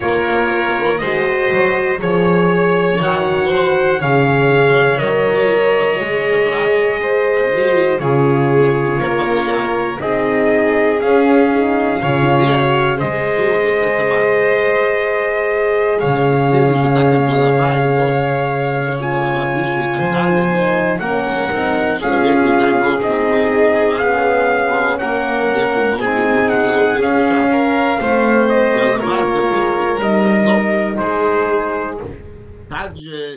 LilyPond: <<
  \new Staff \with { instrumentName = "trumpet" } { \time 4/4 \tempo 4 = 60 cis''4 dis''4 cis''4 fis''4 | f''4 dis''2. | cis''2 dis''4 f''4~ | f''4 dis''2. |
f''2. gis''4~ | gis''4 fis''4 f''4 dis''4 | f''4 fis''4 gis''8 fis''8 f''4~ | f''8 dis''8 cis''4 dis''4 c''4 | }
  \new Staff \with { instrumentName = "violin" } { \time 4/4 ais'4 c''4 cis''4. c''8 | cis''2. c''4 | gis'4 ais'4 gis'2 | cis''4 c''2. |
cis''1 | c''4 ais'4 gis'2~ | gis'4 ais'4 gis'4. ais'8 | c''4 ais'2 gis'4 | }
  \new Staff \with { instrumentName = "horn" } { \time 4/4 f'4 fis'4 gis'4 fis'4 | gis'4 ais'4 gis'4. fis'8 | f'2 dis'4 cis'8 dis'8 | f'8 fis'8 gis'2.~ |
gis'2. f'4~ | f'8 dis'8 cis'8 dis'8 f'4 dis'4 | cis'2 dis'4 cis'4 | c'4 f'4 dis'2 | }
  \new Staff \with { instrumentName = "double bass" } { \time 4/4 ais4 gis8 fis8 f4 dis4 | cis4 fis4 gis2 | cis4 ais4 c'4 cis'4 | cis4 gis2. |
cis1 | f4 ais8 c'8 cis'4 c'4 | b4 ais4 c'4 cis'4 | a4 ais8 gis8 g4 gis4 | }
>>